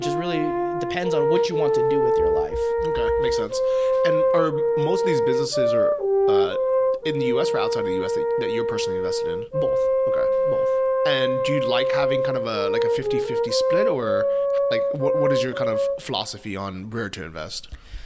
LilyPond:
\new Staff \with { instrumentName = "horn" } { \time 4/4 \tempo 4 = 120 f'2 ais'4 a'4~ | a'4 ais'2 c''4~ | c''4 ais'2 d''4 | g'4 c''4 ais'2~ |
ais'2. c''4~ | c''1~ | c''4 ais'4 gis'8 ais'8 c''4 | cis''2 c''4 cis''4 | }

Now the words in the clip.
just really depends on what you want to do with your life okay, makes sense. And are most of these businesses are uh, in the U.S. or outside of the U.S. that, that you're personally invested in? both Okay. both And do you like having kind of a like a 50-50 split, or like what what is your kind of philosophy on where to invest?